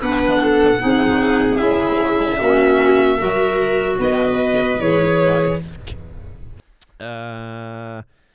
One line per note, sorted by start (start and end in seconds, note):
0.00 0.81 B3
0.00 0.79 D4
0.00 0.41 B4
0.00 1.57 F#5
0.41 0.81 A4
0.79 1.60 C4
0.79 1.57 D#4
0.79 2.40 G#4
1.57 2.40 C#4
1.57 2.37 E4
1.57 3.97 E5
2.40 3.21 A#3
2.40 3.18 C#4
2.40 3.17 F#4
3.17 3.98 F#3
3.17 4.78 F#4
3.17 3.97 A#4
3.98 4.78 B3
3.98 5.59 B4
3.98 4.80 D#5
4.79 5.59 E3
4.79 5.59 G#4
4.79 5.60 C#5